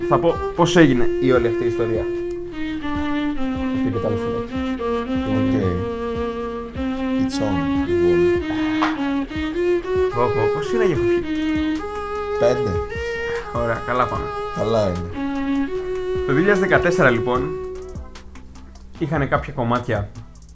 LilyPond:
\new Staff \with { instrumentName = "viola" } { \time 4/4 \tempo 4 = 107 f'8 g'8 f'2.~ | f'8 dis'8 d'4 c'4 ais4 | c'8 ais8 c'4 ais2 | c'4 cis'4 f'4 dis'4 |
cis'8 dis'8 f'8 fis'8 gis'4 fis'8 f'8 | dis'4 gis'2 ais'4 | gis'2. cis'4 | fis'1 | }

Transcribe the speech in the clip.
Θα πω πώς έγινε η όλη αυτή η ιστορία. Θα πιω και το άλλο συνέχεια. Δεν Οκ. γίνεται. It's on, λοιπόν. Πω, πω, Πώς είναι έχω πιει. Πέντε. Ωραία, καλά πάμε. Καλά είναι. Το 2014 λοιπόν είχαν κάποια κομμάτια